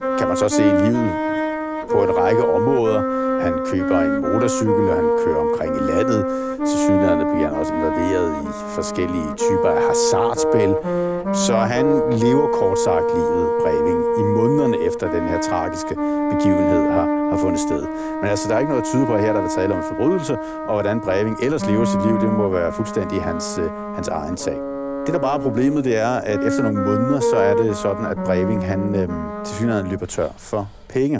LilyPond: \new Staff \with { instrumentName = "bassoon" } { \time 4/4 \tempo 4 = 64 c'8 d'8 dis'4 ais4 c'4 | cis'8 c'8 ais4 c'4 d'4 | dis'4 gis4 ais4 dis8 f8 | g8 dis8 ais2. |
dis'4 d'2 dis'4~ | dis'2. g4 | gis2 cis2 | cis'8 c'8 ais8 gis8 fis4 gis4 | }